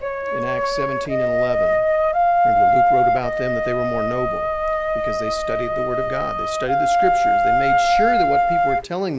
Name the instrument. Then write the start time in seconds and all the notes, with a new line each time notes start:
flute
0.00 C#5
1.07 D#5
2.12 F5
3.20 D#5
6.67 F5